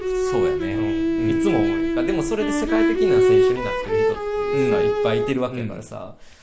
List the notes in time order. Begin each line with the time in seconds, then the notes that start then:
0.00 F#4
0.59 E4
2.40 D4
2.67 E4
2.95 F#4
3.55 B4
3.88 A4
4.14 G#4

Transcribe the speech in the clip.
そうやね。うん。いつも思うんやんか。でもそれで世界的な選手になってる人ってさ、うんいっぱいいてるわけやからさ、